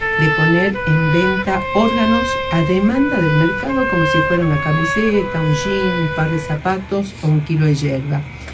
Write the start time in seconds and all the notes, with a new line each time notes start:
0.00 A4
0.74 B4
1.45 C5
2.93 B4
3.68 C5
4.40 C#5
5.12 B4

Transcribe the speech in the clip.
de poner en venta órganos a demanda del mercado como si fuera una camiseta, un jean, un par de zapatos o un kilo de hierba.